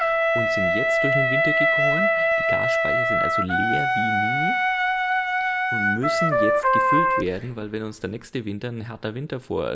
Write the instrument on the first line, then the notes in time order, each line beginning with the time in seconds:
trumpet
0.00 E5
3.48 F#5
6.02 E5
6.31 D5
6.63 C5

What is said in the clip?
und sind jetzt durch den Winter gekommen. Die Gasspeicher sind also leer wie nie und müssen jetzt gefüllt werden, weil wenn uns der nächste Winter ein härter Winter vor